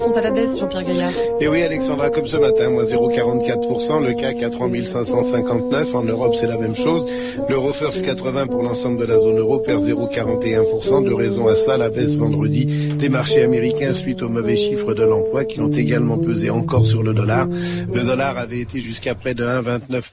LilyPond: \new Staff \with { instrumentName = "tuba" } { \time 4/4 \tempo 4 = 104 ais8 c'8 cis'8 c'8 ais8 cis'8 c'8 ais8 | a4 ais2. | fis8. b2 ais4 b16~ | b8. cis'4 fis4 b4 a16~ |
a8. d'8 cis'8 b8 a8 g4 a16~ | a8. d2~ d16 a4 | fis4 gis4 a4 d4 | e4 a,4 f4 fis4 | }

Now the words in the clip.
sont à la baisse, Jean-Pierre Gaillard. Et oui, Alexandra, comme ce matin, moins 0,44%, le CAC à 3559, en Europe c'est la même chose. L'Euro First 80 pour l'ensemble de la zone euro perd 0,41%, de raison à ça, la baisse vendredi des marchés américains suite aux mauvais chiffres de l'emploi qui ont également pesé encore sur le dollar. Le dollar avait été jusqu'à près de 1,29